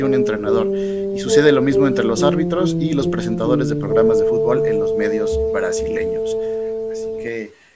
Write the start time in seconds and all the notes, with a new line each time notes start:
0.00 G#3
0.44 G3
1.27 A3
1.71 G3
2.16 F3
2.56 E3
3.00 F3
3.42 D3
3.88 A3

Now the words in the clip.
un entrenador. Y sucede lo mismo entre los árbitros y los presentadores de programas de fútbol en los medios brasileños. Así que,